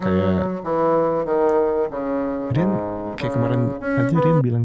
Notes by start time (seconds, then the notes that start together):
0.00 F#3
0.63 E3
1.25 D#3
1.90 C#3
2.53 G#2
3.19 C#3
3.80 C#4
4.14 B3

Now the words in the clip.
kayak Rian kayak kemarin aja Rian bilang